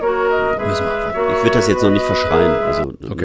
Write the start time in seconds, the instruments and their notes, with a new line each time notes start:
0.00 bassoon A#3, clarinet F#4, oboe A#4, flute C#5
0.29 flute D#5
0.55 bassoon G#3, clarinet G#4, oboe B4, flute E5
1.13 bassoon A#3, clarinet F#4, oboe C#5
1.68 bassoon B3, oboe B4
1.76 flute D#5
2.24 clarinet G#4, flute E5
2.31 bassoon A#3
2.60 bassoon G#3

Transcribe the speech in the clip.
Müssen wir abwarten. Ich würde das jetzt noch nicht verschreien. Also, okay.